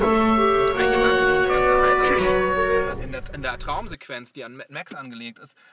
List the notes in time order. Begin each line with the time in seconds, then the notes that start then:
0.00 A3 A4 C#5 E5
0.37 G4
0.73 A#3 F#4 F#5
1.45 B3 D5
1.81 B4
2.17 F#3 C#5
2.56 A#4